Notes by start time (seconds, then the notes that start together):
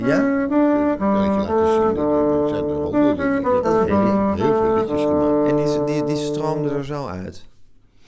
0.00 C#4
0.49 D4
0.99 G3
1.46 A3
1.94 D3
2.91 D4
3.17 C#4
3.43 B3
3.62 A3
3.88 G3
4.38 A3
4.86 D3